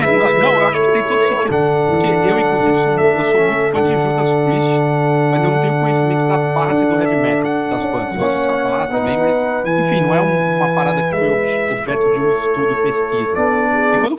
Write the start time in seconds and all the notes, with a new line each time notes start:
0.00 G#3 E4 B4 E5
0.73 A3 A4 C#5
1.50 D3 D4 F#5
1.87 E3
2.23 F#3
2.60 D3
2.97 A3 E5
3.35 C#4
3.71 D3 D4 F#5
6.68 D4
7.05 E5
7.44 F#5
7.80 C#4
8.15 A#3 C#4 C#5
8.90 B3 D#4 B4
9.63 E3 E4 G#5
11.11 G#3 E5
11.85 A3 A4 C#5
13.35 B3 D4 D5
13.72 G#4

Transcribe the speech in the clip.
enorme, não, eu acho que tem todo sentido. Porque eu, inclusive, sou, eu sou muito fã de Judas Priest, mas uhum. eu não uhum. tenho conhecimento da base do heavy metal, das bandas. Uhum. Gosto de Sabá também, mas, enfim, não é um, uma parada que foi ob, objeto de um estudo e pesquisa. E quando